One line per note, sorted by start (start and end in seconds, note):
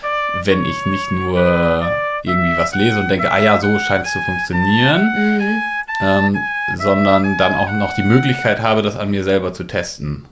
0.02 0.47 D5
0.48 1.35 C#5
1.35 1.80 B4
1.80 2.25 D5
2.27 2.71 E5
2.71 3.16 F#5
3.18 3.62 E5
3.62 4.03 F#5
4.03 4.48 G#5
4.52 4.94 A5
4.94 5.39 F#5
5.39 5.84 G#5
5.87 6.32 A5
6.33 6.78 G#5
6.79 7.23 E5
7.23 7.67 G#5
7.67 8.57 F#5